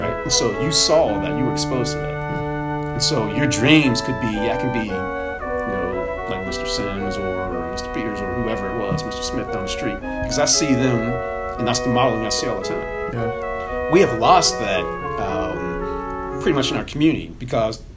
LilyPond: <<
  \new Staff \with { instrumentName = "trumpet" } { \time 4/4 \tempo 4 = 114 e''2 fis''2~ | fis''2~ fis''8. g''8 a''8.~ | a''16 g''4 fis''4 d''4 e''8.~ | e''4~ e''16 fis''4 dis''4.~ dis''16~ |
dis''2 fis''4 gis''8 fis''8 | e''2 dis''2 | e''4 fis''8 e''8 dis''4 e''8 dis''8 | cis''4 b'4 a'4 gis'4 | }
  \new Staff \with { instrumentName = "horn" } { \time 4/4 b'4 a'2.~ | a'1~ | a'16 b'4 cis''4 b'4. ais'16~ | ais'16 b'4 cis''4 b'4.~ b'16~ |
b'2 cis''4 dis''4 | cis''2 b'2~ | b'4 cis''4 b'2~ | b'8 a'4 gis'4 fis'4 f'8 | }
  \new Staff \with { instrumentName = "trombone" } { \time 4/4 e'8 b8 cis'4 d'2~ | d'2.~ d'16 e'8.~ | e'16 d'4 cis'4 fis'4 e'8 fis'16~ | fis'16 g'4 fis'2~ fis'8.~ |
fis'2. dis'4 | gis'4 fis'2. | gis'4 fis'2 e'8 fis'8 | gis'8 f'8 fis'8 cis'2~ cis'8 | }
  \new Staff \with { instrumentName = "tuba" } { \time 4/4 gis4 a4 d2~ | d2~ d16 d'4 cis'8.~ | cis'16 b4 ais4 b4 cis'8.~ | cis'16 b4 ais4 b4.~ b16~ |
b2 ais4 c'4 | cis'8 b8 ais4 b4. ais8 | gis4 ais4 b8 ais8 gis8 fis8 | f8 cis8 dis8 f8 fis4 cis4 | }
>>